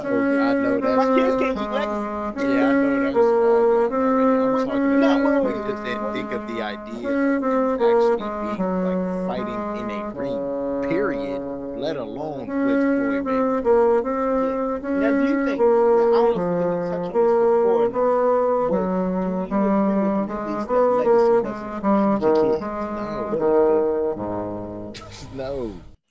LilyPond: \new Staff \with { instrumentName = "bassoon" } { \time 4/4 \tempo 4 = 77 cis'4 c'4 gis4 cis'4 | ais4 c'4 cis'4 gis4~ | gis4 cis'8 c'8 ais8 gis8 fis4 | gis4 cis2. |
cis'4 c'8 ais8 c'4 cis'4 | ais4 f4 ais4 b4 | fis4 g4 gis8 b8 ais8 gis8 | g8 dis8 gis4 dis4 gis,4 | }